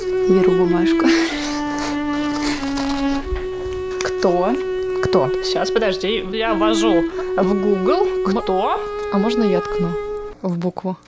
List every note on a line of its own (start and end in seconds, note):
0.00 0.64 F#4
0.64 1.29 E4
1.29 2.57 D4
2.57 3.22 C#4
3.23 6.45 F#4
6.45 7.10 E4
7.11 8.38 F#4
8.38 10.32 G#4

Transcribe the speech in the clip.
Беру бумажку. Кто? Кто? Сейчас, подожди, я ввожу в Google. Кто? А можно я ткну в букву?